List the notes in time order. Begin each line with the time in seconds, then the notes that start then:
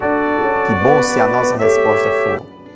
0.00 D4 F#4 A4 D5
0.41 C#4
0.80 B3 B4
1.58 A3 G4 C#5 E5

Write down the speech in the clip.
Que bom se a nossa resposta for: